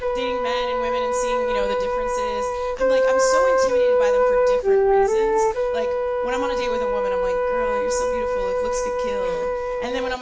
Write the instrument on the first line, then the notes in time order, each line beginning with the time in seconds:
flute
0.00 B4
2.79 C5
3.68 B4
4.63 G4
5.07 A4
5.54 B4